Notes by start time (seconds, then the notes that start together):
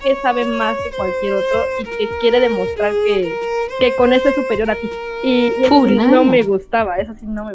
0.00 C#5
0.91 C5
1.84 A#4
2.76 G#4
3.22 A#4
3.68 C5
4.64 A#4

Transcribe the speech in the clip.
que sabe más que cualquier otro y que quiere demostrar que, que con eso es superior a ti. Y, y eso sí no me gustaba, eso sí no me